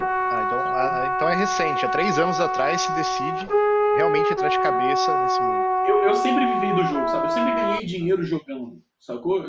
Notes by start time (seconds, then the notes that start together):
0.00 F#4
3.49 G#4
4.36 F#4
6.93 E4